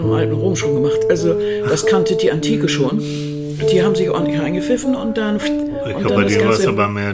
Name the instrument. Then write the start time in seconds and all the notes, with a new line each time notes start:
tuba
0.00 A2
0.60 A3
1.17 G#3
1.81 A3
2.38 D3
3.59 A3
4.17 D4
4.82 C#4
5.40 D4
5.72 C#4
6.05 B3
6.30 A3
6.58 G3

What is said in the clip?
im alten Rom schon gemacht. Also das kannte die Antike schon. Die haben sich ordentlich reingepfiffen und dann, Ich glaube, bei denen war es aber mehr,